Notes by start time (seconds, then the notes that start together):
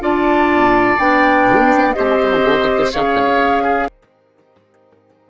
0.00 D4 F4 D5 A5
0.98 B3 D4 G5
1.93 C4 G4 C5 D#5
2.92 C#4 G#4 C#5 F5
3.63 G#4